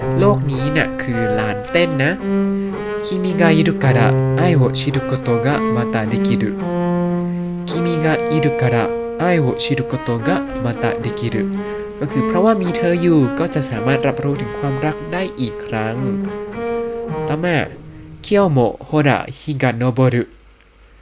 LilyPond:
\new Staff \with { instrumentName = "double bass" } { \time 4/4 \tempo 4 = 109 c4 c'4 b4 c'4 | g4 gis4 g4 c4~ | c4 c'8 ais8 a4 g4 | f2 ais2~ |
ais2 dis'8 cis'8 c'8 ais8 | gis8 g8 gis4 a4 ais8 c'8 | cis'8 c'8 ais4 gis2~ | gis4 g8 gis8 ais4 dis4 | }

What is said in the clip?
โลกนี้นะ่ะคือลานเต้นนะคิมิกายิ愛を知ることがまたできる君がいるから愛を知ることがまたできるก็คือเพราะว่ามีเธออยู่ก็จะสามารถรับรู้ถึงความรักได้อีกครั้งต่อมา今日もほら日が昇る